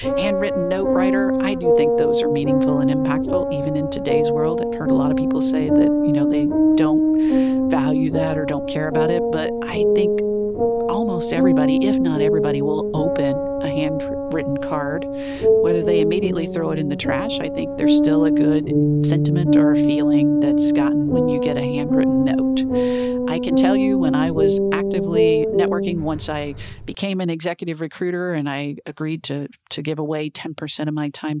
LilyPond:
\new Staff \with { instrumentName = "tuba" } { \time 4/4 \tempo 4 = 74 cis'4 c'4 ais4 c'4 | cis'4 ais4 c'4 d'4 | dis'4 c'4 cis'4 ais4 | gis4 ais4 c'4 gis4 |
cis'2. a8 gis8 | fis4 cis'4 d'4 d4 | d'2 b4 c'4 | b4 c'4 g4 a8 g8 | }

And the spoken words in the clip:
handwritten note writer, I do think those are meaningful and impactful, even in today's world. I've heard a lot of people say that, you know, they don't value that or don't care about it. But I think almost everybody, if not everybody, will open a handwritten card. Whether they immediately throw it in the trash, I think there's still a good sentiment or a feeling that's gotten when you get a handwritten note. I can tell you when I was actively networking, once I became an executive recruiter and I agreed to, to give away 10% of my time